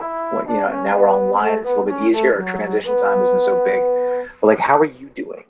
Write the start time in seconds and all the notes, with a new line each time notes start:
0.00 E4
0.46 D4
0.69 C#4
0.90 B3
1.41 A3
1.62 B3
1.88 C#4
2.11 A3
2.36 F#3
2.84 B3